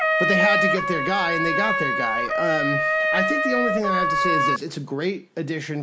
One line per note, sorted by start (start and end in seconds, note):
0.00 0.76 D#5
0.77 2.29 C#5
2.29 3.80 D#5
3.83 4.56 C#5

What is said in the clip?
but they had to get their guy, and they got their guy. Um, I think the only thing I have to say is this: it's a great addition